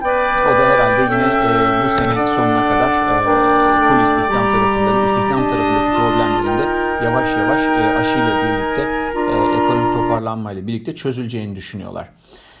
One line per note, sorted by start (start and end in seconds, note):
0.00 1.05 B3
0.00 1.07 B4
0.00 1.10 D5
0.00 2.13 G5
1.05 2.12 C#4
1.05 3.21 A4
1.05 2.15 E5
2.13 3.22 D4
2.13 5.35 D5
2.13 3.21 F#5
3.23 3.75 A#3
3.23 4.27 D4
3.23 4.29 G5
3.75 4.28 A3
4.27 5.33 G3
4.27 5.88 G4
4.27 5.36 A#5
5.33 6.41 D4
5.33 6.42 D#5
5.33 6.43 A5
5.91 6.96 F4
6.43 9.11 D#4
6.43 10.18 A#4
6.43 8.58 G5
6.96 9.11 D#4
8.58 9.12 G#5
9.12 10.19 D4
9.12 10.19 F4
9.12 10.19 A#5